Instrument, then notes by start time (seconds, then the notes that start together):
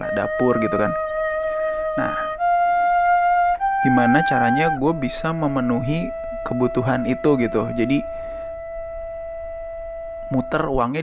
flute
0.00 D#5
2.37 F5
3.58 G5
4.76 E5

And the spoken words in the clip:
lah dapur gitu kan Nah, gimana caranya gue bisa memenuhi kebutuhan itu gitu. Jadi muter uangnya